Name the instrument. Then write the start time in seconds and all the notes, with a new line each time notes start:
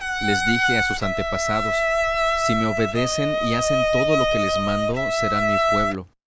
violin
0.00 F#5
1.01 E5
2.95 D#5
4.95 E5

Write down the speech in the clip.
les dije a sus antepasados, si me obedecen y hacen todo lo que les mando, serán mi pueblo,